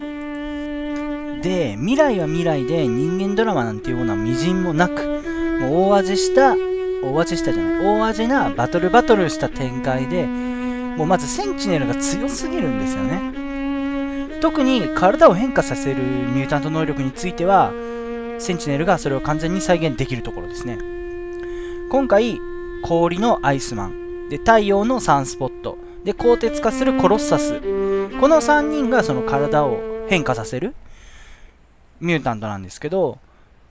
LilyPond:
\new Staff \with { instrumentName = "viola" } { \time 4/4 \tempo 4 = 63 d'2 fis'2 | e'4 d'8 e'8 fis'4. e'8~ | e'8 dis'16 cis'16 dis'4 b2 | cis'4 c'4 cis'4 dis'4 |
cis'2 ais2 | dis'4 f'2.~ | f'2.~ f'8 e'16 d'16 | c'8 d'8 g8 c'16 ais16 a2 | }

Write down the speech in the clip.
で、未来は未来で人間ドラマなんていうような微塵もなく、もう大味した、大味したじゃない、大味なバトルバトルした展開で、もうまずセンチネルが強すぎるんですよね。特に体を変化させるミュータント能力については、センチネルがそれを完全に再現できるところですね。今回、氷のアイスマン、で、太陽のサンスポット、で、鋼鉄化するコロッサス。この3人がその体を変化させる ミュータントなんですけど、